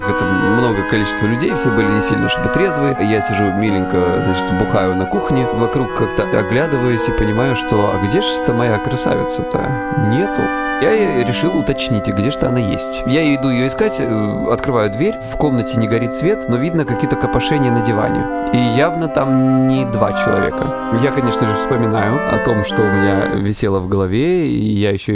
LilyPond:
<<
  \new Staff \with { instrumentName = "flute" } { \time 4/4 \tempo 4 = 82 b'2 cis''4 dis''4 | f''4 fis''2. | gis''2 fis''2~ | fis''4 g''2 f''8 e''8~ |
e''1~ | e''2. g''4~ | g''4 f''4 e''4 d''4 | c''2 d''8 c''8 ais'4 | }
  \new Staff \with { instrumentName = "oboe" } { \time 4/4 fis'4 gis'4 fis'2 | gis'4 ais'2 b'4~ | b'1~ | b'2 d''4 b'4 |
g'1~ | g'1~ | g'2.~ g'8 f'8 | dis'4 e'4 a'4 g'4 | }
  \new Staff \with { instrumentName = "clarinet" } { \time 4/4 dis'2 cis'4 b4~ | b4 cis'2 fis'4~ | fis'4 e'4 dis'2~ | dis'4 d'2. |
c'1~ | c'2. d'4~ | d'2 c'4~ c'16 b8. | c'2 a4 d'4 | }
  \new Staff \with { instrumentName = "bassoon" } { \time 4/4 b8 ais8 gis4 ais4 b4 | gis4 fis2 dis4 | e8 fis8 gis8 ais8 b2~ | b2. g4 |
c'2 c2~ | c4 c'2 b4~ | b2 c'4 g4 | c4 a4 fis4 g4 | }
>>